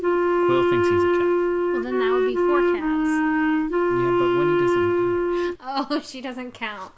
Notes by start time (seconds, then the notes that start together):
0.00 F4
1.87 F#4
2.32 F4
2.77 D#4
3.69 F4